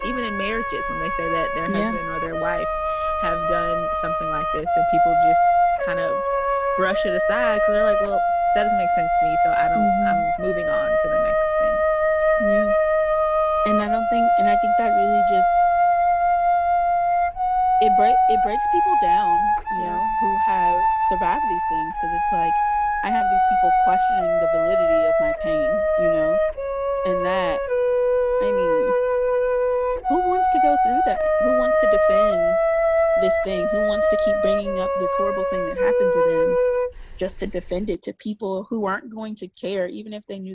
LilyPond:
\new Staff \with { instrumentName = "flute" } { \time 4/4 \tempo 4 = 52 cis''2 dis''2 | f''4 cis''4 dis''4 f''4~ | f''4 dis''2. | f''2. fis''4 |
gis''4 a''2 gis''4 | fis''4 e''4 dis''4 cis''4 | b'2 fis''4 dis''4 | e''4 dis''4 cis''4 b'4 | }